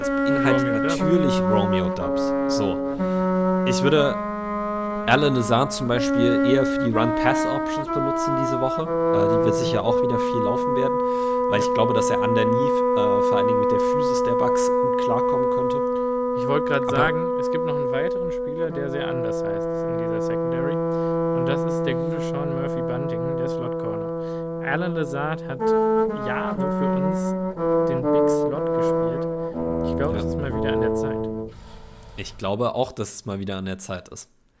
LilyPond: \new Staff \with { instrumentName = "bassoon" } { \time 4/4 \tempo 4 = 61 cis'4 fis4 cis4 fis4 | gis2 cis'4 dis'4 | e'4 e4 b2~ | b1~ |
b2. e4~ | e1~ | e2 a8 gis8 fis4 | e8 d8 e4 e,4 a,4 | }